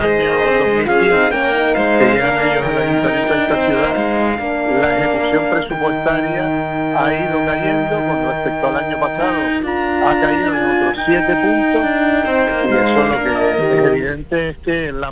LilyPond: <<
  \new Staff \with { instrumentName = "trumpet" } { \time 4/4 \tempo 4 = 137 dis''2 f''4 g''4 | f''2 g''2~ | g''4 f''2.~ | f''4 g''2.~ |
g''1~ | g''2 ais''2 | gis''4 g''2.~ | g''4 f''4. dis''4. | }
  \new Staff \with { instrumentName = "violin" } { \time 4/4 c''2 gis'4 ais'4 | c''4 ais'2. | c''2 ais'2~ | ais'1~ |
ais'1~ | ais'1~ | ais'1 | c''2 ais'2 | }
  \new Staff \with { instrumentName = "horn" } { \time 4/4 gis'2 f'8 dis'8 cis'8 dis'8~ | dis'4 d'4 dis'2~ | dis'2 d'2~ | d'4 dis'2.~ |
dis'1~ | dis'2 f'4.~ f'16 dis'16 | f'4 dis'2.~ | dis'2 d'4 g'4 | }
  \new Staff \with { instrumentName = "cello" } { \time 4/4 gis8 ais8 c'8 gis8 cis'8 c'8 ais4 | gis4 ais4 dis4 dis'8 d'8 | c'8 ais8 gis4 ais2~ | ais4 dis2.~ |
dis1~ | dis4 dis'4 d'2~ | d'4 dis'2 d'4 | c'8 ais8 gis4 ais4 dis4 | }
>>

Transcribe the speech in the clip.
año 2015 que llegan ellos al ayuntamiento de esta ciudad, la ejecución presupuestaria ha ido cayendo con respecto al año pasado, ha caído en otros siete puntos y eso lo que es evidente es que la